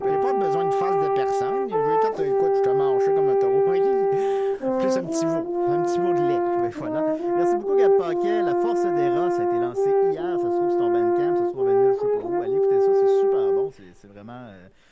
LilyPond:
\new Staff \with { instrumentName = "horn" } { \time 4/4 \tempo 4 = 140 g'1 | a'4 g'2.~ | g'2~ g'8. c'4 e'16~ | e'8. f'2. dis'16~ |
dis'8. f'4 g'4 f'4~ f'16~ | f'2~ f'8. g'4 f'16~ | f'2. g'4 | gis'8 f'8 g'2. | }